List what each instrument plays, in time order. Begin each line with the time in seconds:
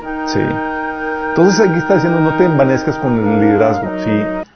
0.00 bassoon D#3, clarinet D#4, oboe A#4, flute G5
1.93 bassoon D#4
3.18 bassoon A#3, clarinet D4, flute F5
3.51 bassoon G#3
3.80 bassoon F#3, clarinet D#4, flute D#5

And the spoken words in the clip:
Sí. Entonces aquí está diciendo, no te envanezcas con el liderazgo. Sí,